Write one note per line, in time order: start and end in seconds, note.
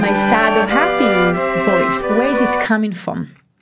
0.00 0.35 G3
0.00 0.69 D4
0.00 0.38 B4
0.00 0.66 G5
0.35 0.68 A3
0.35 0.67 C#5
0.67 1.35 B3
0.67 2.34 G4
0.67 1.33 D5
0.67 1.33 F5
1.33 2.01 C4
1.33 2.01 C5
1.33 1.99 E5
2.01 2.66 B3
2.01 2.66 B4
2.01 2.66 D5
2.35 2.66 F#4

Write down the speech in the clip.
my sad or happy voice? Where is it coming from?